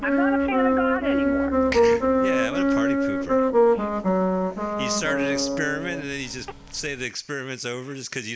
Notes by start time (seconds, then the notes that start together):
0.00 C#4
0.49 C4
1.00 C#4
1.50 C4
1.73 A#3
1.99 C4
2.50 C#4
3.28 C4
3.52 A#3
3.76 G#3
4.03 F#3
4.55 G#3
5.03 C#3